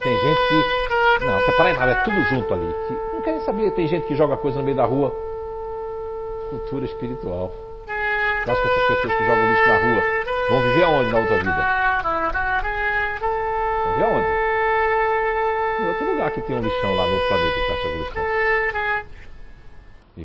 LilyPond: \new Staff \with { instrumentName = "oboe" } { \time 4/4 \tempo 4 = 101 b'4. ais'8 b'4 fis'8 gis'8 | a'1~ | a'1~ | a'4~ a'16 gis'4 b'4 a'8.~ |
a'4~ a'16 b'4. a'8 fis'8.~ | fis'16 e'8 fis'8 gis'4 a'4.~ a'16~ | a'1 | b'2~ b'8 a'4 gis'8 | }